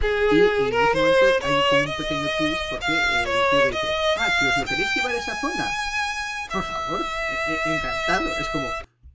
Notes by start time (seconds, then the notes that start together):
0.01 G#4
0.71 A#4
0.93 C5
1.40 C#5
1.86 D#5
2.81 F5
3.25 C#5
3.72 D#5
4.17 F5
4.66 G5
5.08 G#5
6.50 E5